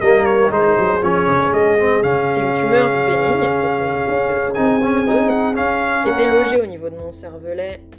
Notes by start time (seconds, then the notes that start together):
0.00 G3 A#3 A#4 D#5
0.25 C#5
0.49 G#3 D#4 G#4 C5
0.78 F#3
1.02 F3 C#4 C#5
1.26 C#3
1.52 G#3 D#5
1.78 C4
2.02 C#3 C#4 F5
4.08 C#4
4.53 C4 D#4 G#5
4.82 C#4
5.06 D#4
5.29 F#5
5.53 C#4 F5
6.04 A#3 A#4 F#5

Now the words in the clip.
bah, ma naissance apparemment. C'est une tumeur bénigne, donc non cancéreuse, qui était logée au niveau de mon cervelet.